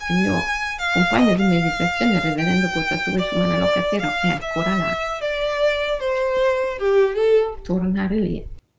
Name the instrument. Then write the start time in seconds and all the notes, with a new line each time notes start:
violin
0.00 G#5
0.78 F5
1.17 D#5
1.38 F5
2.37 G5
3.18 D5
3.99 F5
4.41 E5
5.21 D5
5.99 C5
6.78 G4
7.15 A4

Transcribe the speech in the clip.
il mio compagno di meditazione, il reverendo Kotatue Sumana Lokatero, è ancora là. Tornare lì